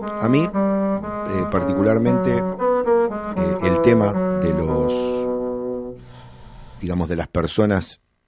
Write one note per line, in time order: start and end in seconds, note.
0.00 0.52 G#3
0.52 1.01 G3
1.01 1.52 G#3
1.55 2.04 C#3
2.04 2.56 F#3
2.58 2.84 B3
2.84 3.09 A#3
3.09 3.35 G#3
3.35 3.59 F#3
3.59 4.11 E3
4.12 4.64 F#3
4.65 5.94 B2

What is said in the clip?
a mí eh, particularmente eh, el tema de los digamos, de las personas